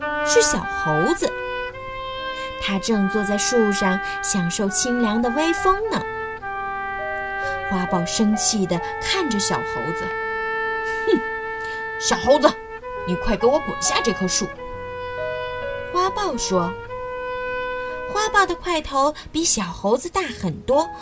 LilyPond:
\new Staff \with { instrumentName = "oboe" } { \time 4/4 \tempo 4 = 103 d'4 g'4 b'4 c''4~ | c''4 g'2. | fis'4 g'4 a'4 g'4~ | g'2. a'4~ |
a'1~ | a'2 b'4 cis''4~ | cis''4 b'2. | ais'4 b'2. | }